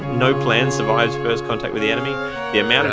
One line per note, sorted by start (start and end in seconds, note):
0.00 1.73 C#3
0.00 1.76 F4
0.00 1.73 G#4
0.00 1.73 C#5
1.75 2.04 C#4
1.75 2.33 G#4
1.75 2.89 C#5
1.75 2.30 F5
2.04 2.32 C4
2.30 2.89 A#3
2.30 2.89 A#4
2.30 2.88 F#5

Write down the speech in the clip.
No plan survives first contact with the enemy. The amount yeah.